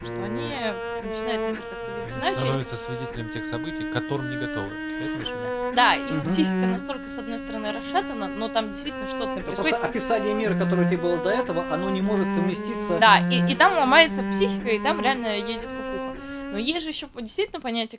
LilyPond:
\new Staff \with { instrumentName = "cello" } { \time 4/4 \tempo 4 = 115 ais,4 ais4 a4 ais4 | c'4 ais4 dis'2 | d'4 dis'4 b4 cis'4 | fis4 cis'2.~ |
cis'4 c'4 ais4 c'4 | f4 b4 c'4 g4 | gis4 f4 ais8 gis8 g4 | gis4 ais4 c'4 cis'4 | }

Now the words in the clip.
что они начинают мир как-то видеть Они иначе. становятся свидетелем тех событий, к которым не готовы. Ты это имеешь в виду? Да, их Мгм. психика настолько, с одной стороны, расшатана, но там действительно что-то происходит. просто описание мира, которое у тебя было до этого, оно не может совместиться. Да, и, и там ломается психика, и там реально едет кукуха. Но есть же еще действительно понятие